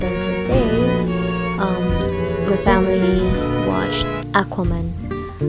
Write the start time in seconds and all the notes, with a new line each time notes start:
0.00 F#3 F#4 A#4 C#5
0.52 B3 B4 D#5
1.06 A#3 C#5
1.58 B3 B4 D#5
2.10 E3 G#4 C#5
2.64 F#3 F#4 A#4
3.17 B3 B4 D#5
3.71 A#3 G#4 E5
3.98 G#3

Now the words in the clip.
then today, um, my family watched Aquaman.